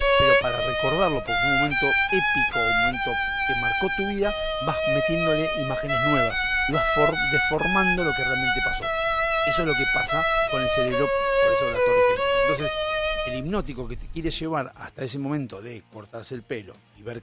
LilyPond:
\new Staff \with { instrumentName = "violin" } { \time 4/4 \tempo 4 = 143 cis''4 dis''2 f''4 | g''4 gis''4 f''4 g''4~ | g''2 dis''2~ | dis''2 e''4 fis''4 |
e''4 fis''4 gis''4 fis''4~ | fis''4 e''2 fis''4 | e''4 dis''4 cis''2 | b'4 cis''4 dis''2 | }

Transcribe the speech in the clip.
pero para recordarlo, porque fue un momento épico, un momento que marcó tu vida, vas metiéndole imágenes nuevas y vas deformando lo que realmente pasó. Eso es lo que pasa con el cerebro, por eso las torres gemelas. Entonces, el hipnótico que te quiere llevar hasta ese momento de cortarse el pelo y ver